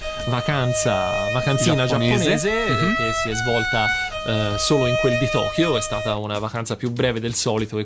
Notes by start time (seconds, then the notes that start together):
0.01 D#5
2.46 E5
3.31 F#5
4.10 D#5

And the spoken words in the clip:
vacanza, vacanzina Giapponese. giapponese, Mhm. che si è svolta eh, solo in quel di Tokyo, è stata una vacanza più breve del solito e